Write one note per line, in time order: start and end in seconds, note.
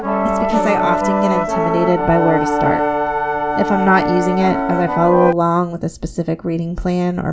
0.00 0.50 G3
0.00 0.48 C#4
0.00 0.98 A4
0.00 0.53 E5
0.52 1.00 F#3
0.52 1.47 D4
0.52 0.76 D5
0.76 1.95 E5
0.98 1.45 G3
0.98 1.46 B4
1.45 1.94 A3
1.45 1.95 C#4
1.45 4.86 A4
1.94 3.87 D3
1.94 4.38 D4
1.94 5.10 F#5
3.91 4.38 D4
4.38 4.85 C#4
4.38 4.86 E4
4.85 5.32 B3
4.85 5.32 D4
4.85 5.32 B4
5.11 5.32 G5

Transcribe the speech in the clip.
It's because I often get intimidated by where to start. If I'm not using it as I follow along with a specific reading plan or